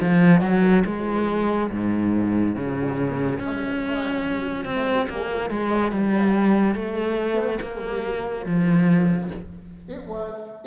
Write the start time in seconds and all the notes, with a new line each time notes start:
0.00 F3
0.41 F#3
0.85 G#3
1.71 G#2
2.55 C#3
3.38 C#4
4.64 C4
5.09 A#3
5.50 G#3
5.91 G3
6.75 A3
7.61 A#3
8.45 F3